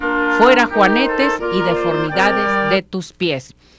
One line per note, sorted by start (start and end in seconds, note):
0.00 0.71 A#3
0.00 0.69 D4
0.00 0.68 F4
0.00 1.03 A#4
0.69 1.39 D#3
0.69 1.38 D#4
0.69 1.04 G4
1.03 1.39 A4
1.03 1.38 C5
1.38 2.09 A#3
1.38 2.08 F4
1.38 1.74 A#4
1.38 2.07 D5
1.75 2.09 C5
2.07 2.44 C3
2.07 2.77 A#4
2.07 2.77 D5
2.07 2.77 G5
2.44 2.77 G3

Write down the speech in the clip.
fuera juanetes y deformidades de tus pies.